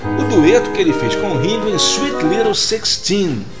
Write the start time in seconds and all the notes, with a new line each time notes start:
0.00 G#2 B3 D#4 G#4
0.43 G#3
0.85 G3 D#4 A#4
1.28 G#3 B4
1.49 G#4
1.68 A#3 C#4 F#4 C#5
2.08 B3 D#5
2.23 G5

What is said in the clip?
o dueto que ele fez com Ringo em Sweet Little Sixteen,